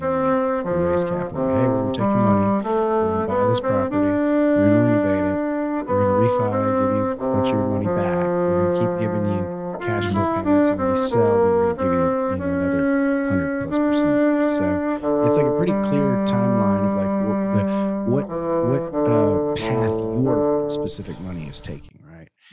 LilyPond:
\new Staff \with { instrumentName = "bassoon" } { \time 4/4 \tempo 4 = 92 c'4 f4 c4 g4 | a4 b8 c'8 d'2~ | d'4 b4 c'4 c4 | f2. f'8 e'8 |
d'8 c'8 ais4 c'4 cis'4~ | cis'4 d'2 d4 | g1 | e4 d4 a,4 d4 | }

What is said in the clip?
and we we raise capital. Hey, we're going to take your money. We're going to buy this property. We're going to renovate it. We're going to refi, give you a bunch of your money back. We're going to keep giving you cash mm-hmm. flow payments, and then we sell, then we're going to give you, you know, another hundred plus percent. So it's like a pretty clear timeline of like what the what what uh, path your specific money is taking, right?